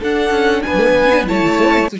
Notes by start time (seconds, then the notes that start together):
0.00 D4 A4 F#5
0.30 C#4
0.62 B3 B4 G#5
1.26 A3 E4 C#5 A5